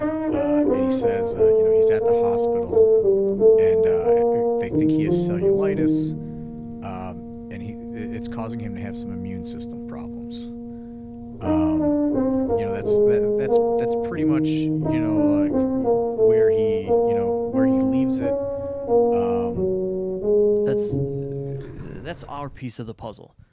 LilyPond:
\new Staff \with { instrumentName = "tuba" } { \time 4/4 \tempo 4 = 89 dis'8 d'8 c'8 ais8 a4 ais4 | a8 g8 a4 ais4 dis8 f8 | g8 dis8 ais2.~ | ais1~ |
ais4 dis'8 d'8 c'8 ais8 gis4 | ais4 dis4 dis'8 d'8 c'8 ais8 | a4 ais4 c'4 cis'4 | ais4 fis4 gis4 cis4 | }